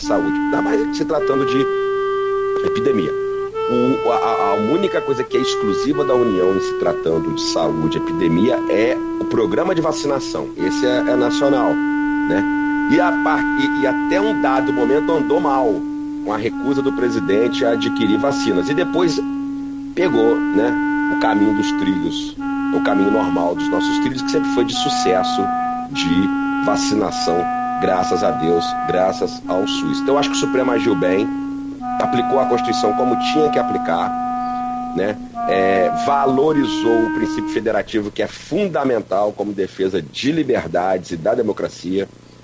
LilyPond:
\new Staff \with { instrumentName = "clarinet" } { \time 4/4 \tempo 4 = 51 d'4 g'2 a'4~ | a'8 g'8 fis'4 e'2~ | e'4 d'2.~ | d'2 cis'2~ |
cis'4 d'2 cis'4 | d'8 cis'8 b4 cis'4 b4~ | b4 cis'2 b4~ | b2 ais4 dis'4 | }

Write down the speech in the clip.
saúde. Ainda mais se tratando de epidemia. O, a, a, única coisa que é exclusiva da União em se tratando de saúde, epidemia, é o programa de vacinação. Esse é, é nacional né? E, a. E, e, até um dado momento andou mal com a recusa do presidente a adquirir vacinas. E depois pegou né, o caminho dos trilhos, o caminho normal dos nossos trilhos, que sempre foi de sucesso de vacinação, graças a Deus, graças ao SUS. Então eu acho que o Supremo agiu bem, aplicou a Constituição como tinha que aplicar, né? É, valorizou o princípio federativo que é fundamental como defesa de liberdades e da democracia.